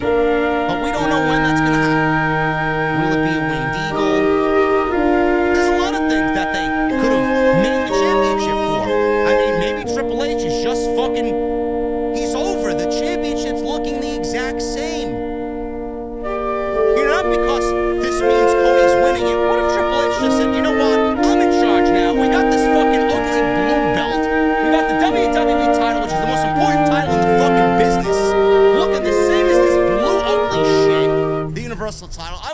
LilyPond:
<<
  \new Staff \with { instrumentName = "flute" } { \time 4/4 \tempo 4 = 61 f''4 g''2. | dis''4 f''4 g''4 gis''4 | ais''4 gis''4 f''2~ | f''1~ |
f''8 d''4.~ d''16 dis''16 f''4 d''8~ | d''8 dis''4 f''4 g''4 gis''8~ | gis''8 g''4 f''4 g''4 f''8~ | f''8 dis''4. d''4 dis''4 | }
  \new Staff \with { instrumentName = "violin" } { \time 4/4 ais'1~ | ais'2. c''4 | cis''8 dis''8 c''4 ais'2~ | ais'1~ |
ais'2~ ais'8 c''4 ais'8~ | ais'4 a'8 ais'2~ ais'8~ | ais'2.~ ais'8 a'8~ | a'8 ais'4 c''4 ais'4. | }
  \new Staff \with { instrumentName = "viola" } { \time 4/4 d'4 dis'2. | g'4 f'4 dis'2~ | dis'2 d'2~ | d'1~ |
d'8 g'4 f'2~ f'8~ | f'8 dis'4 f'4 dis'4 d'8~ | d'8 dis'4 d'4 dis'8 d'8 c'8~ | c'8 g'4 f'4 g'16 gis'16 g'4 | }
  \new Staff \with { instrumentName = "tuba" } { \time 4/4 ais4 dis2. | dis'4 d'4 dis'4 c'4 | g4 gis4 ais2~ | ais1~ |
ais4 a8 ais4 a4 ais8~ | ais8 c'4 d'4 c'4 ais8~ | ais8 dis'4 ais4 dis4 f8~ | f8 g4 gis8 ais4 dis4 | }
>>